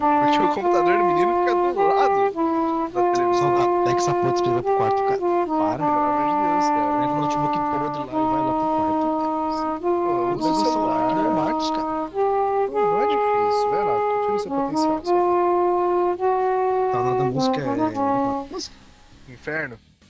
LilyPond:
\new Staff \with { instrumentName = "saxophone" } { \time 4/4 \tempo 4 = 104 d'4 f'2 g'4 | e'4 f'2. | g'4 f'8 dis'8 d'2~ | d'2 dis'2~ |
dis'4 f'4 dis'2~ | dis'4 g'4 gis'2~ | gis'4 cis'8 dis'8 f'2 | fis'2 c'8 cis'16 dis'16 cis'4 | }